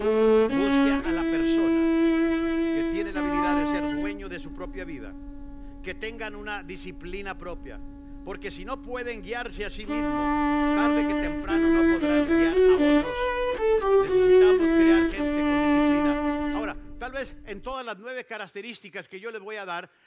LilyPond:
\new Staff \with { instrumentName = "viola" } { \time 4/4 \tempo 4 = 115 a4 cis'4 e'2~ | e'2 d'2 | cis'1~ | cis'1~ |
cis'2. d'4~ | d'2 e'4 d'8 e'8 | fis'8 d'8 b'4 a'8 g'8 fis'4 | e'4 d'2. | }